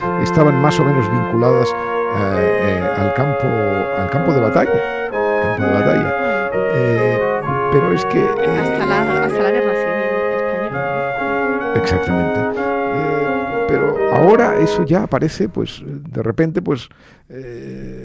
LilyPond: <<
  \new Staff \with { instrumentName = "trumpet" } { \time 4/4 \tempo 4 = 129 c''2. cis''4~ | cis''4 dis''4 f''2~ | f''2 fis''4 gis''4 | fis''4 f''4 dis''2 |
cis''2 fis''4 f''4 | dis''2. f''4~ | f''4 fis''2 f''4~ | f''2 dis''8. cis''16 b'4 | }
  \new Staff \with { instrumentName = "horn" } { \time 4/4 a'2. ais'4~ | ais'4 c''4 cis''2~ | cis''2. c''4 | dis''4 cis''2 c''4 |
gis'4 ais'2 gis'8 ais'8 | c''2. cis''4 | gis'4 ais'4 gis'2~ | gis'4 ais'2 gis'4 | }
  \new Staff \with { instrumentName = "trombone" } { \time 4/4 f'1~ | f'4 gis'2.~ | gis'2 ais'4 dis'4 | gis'2 ais'4 gis'8 fis'8 |
f'4 fis'4 cis'8 dis'8 f'8 fis'8 | gis'1 | cis'2 dis'4 cis'4~ | cis'2 dis'2 | }
  \new Staff \with { instrumentName = "tuba" } { \time 4/4 f2. ais4~ | ais4 gis4 cis'2~ | cis'4 c'4 ais4 gis4 | c'4 cis'4 fis4 gis4 |
cis4 fis8 gis8 ais8 c'8 cis'4 | gis2. cis4 | cis'8 c'8 ais4 c'4 cis'4~ | cis'8 c'8 ais8 gis8 g4 gis4 | }
>>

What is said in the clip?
estaban más o menos vinculadas al campo, al campo de batalla campo de batalla. Eh, pero es que... Eh, hasta, la, hasta la guerra civil española, ¿no? Exactamente. Eh, pero ahora eso ya aparece, pues de repente, pues